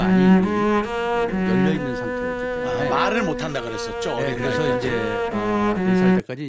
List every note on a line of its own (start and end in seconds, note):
0.00 0.43 F#3
0.43 0.84 G#3
0.84 1.28 A#3
1.31 1.75 F#3
1.76 3.49 B3
3.49 4.38 A#3
4.38 4.82 B3
4.88 5.32 A#3
5.32 5.76 G#3
5.76 6.20 F#3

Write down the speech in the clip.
안이 어, 열려 있는 상태였기 때문에 아, 말을 못 한다 그랬었죠. 네, 그래서 나이까지. 이제 아, 4살 때까지